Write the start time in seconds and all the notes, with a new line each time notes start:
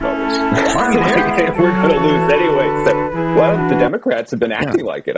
0.00 A3 C#4 E4 A4
0.77 G#3 B3 B4
1.54 F#3 F#4 A4 C#5
1.95 E3
2.32 D3 B4
3.12 E3 E4 G#4
3.53 D4 F#4